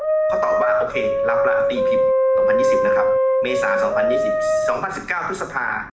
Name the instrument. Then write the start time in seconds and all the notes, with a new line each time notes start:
horn
0.00 D#5
0.91 C#5
1.75 C5
3.47 C#5
3.89 D#5